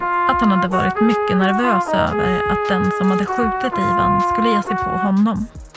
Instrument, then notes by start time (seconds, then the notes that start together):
trombone
0.00 F4
0.72 F#4
0.95 G#4
1.40 F#4
1.63 F4
1.86 D#4
2.10 G#4
3.27 F#4
3.72 F4
4.66 F#4